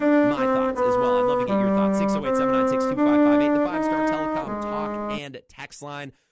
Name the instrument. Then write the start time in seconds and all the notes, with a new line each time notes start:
bassoon
0.00 D4
0.36 C4
0.75 B3
1.47 G3
2.23 C4
2.95 D4
3.70 D#4
4.46 G#3